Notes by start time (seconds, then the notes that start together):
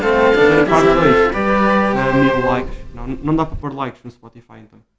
0.00 A3 C4 A4 F5
0.34 B3 D4
0.66 C4 E4 G4 E5
0.98 F4 A4
1.31 G3 G4 B4 D5
1.95 C3 C5